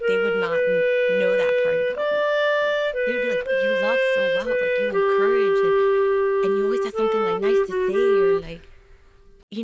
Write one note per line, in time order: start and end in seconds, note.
0.00 0.49 A#4
0.49 1.96 B4
1.96 2.93 D5
2.93 3.43 B4
3.45 4.44 C5
4.45 4.92 B4
4.92 6.90 G4
6.92 7.40 A4
7.40 7.65 G4
7.68 7.91 F#4
7.91 8.41 G4